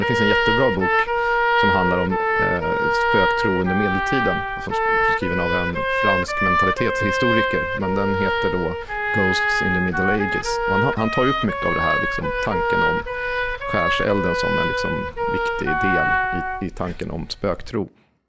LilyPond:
\new Staff \with { instrumentName = "oboe" } { \time 4/4 \tempo 4 = 115 ais'4. a'8 ais'2 | a'4 ais'2 g'4~ | g'4 a'4 b'4 c''4 | d''4 c''2 ais'4~ |
ais'4 gis'2 fis'8 gis'8 | ais'4 dis''4 cis''4. b'8 | ais'4 b'4 cis''4 b'4~ | b'4 ais'4 fis'2 | }